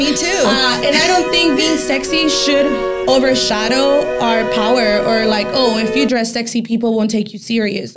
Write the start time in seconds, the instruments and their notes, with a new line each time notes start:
0.00 cello B3, viola F#4, violin B4 D#5
2.05 cello A#3, violin C#5
3.07 cello B3, violin B4 D#5
5.62 violin A4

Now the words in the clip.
Yeah, me too. Uh, and I don't think being sexy should overshadow our power or like, oh, if you dress sexy, people won't take you serious.